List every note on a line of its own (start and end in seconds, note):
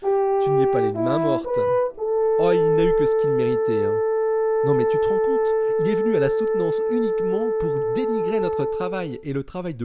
0.02 0.94 G4
0.94 1.43 E4
1.44 1.93 B4
1.97 9.28 A4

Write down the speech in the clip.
Tu n'y es pas allé de main morte. Oh, il n'a eu que ce qu'il méritait, hein. Non mais tu te rends compte? Il est venu à la soutenance uniquement pour dénigrer notre travail, et le travail de